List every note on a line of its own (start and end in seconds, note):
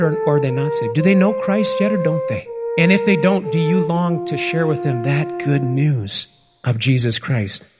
0.00 0.46 A4
0.46 0.95 A#4
0.97 2.45 C5
2.45 3.42 A#4
3.42 3.92 A4
3.93 5.90 F4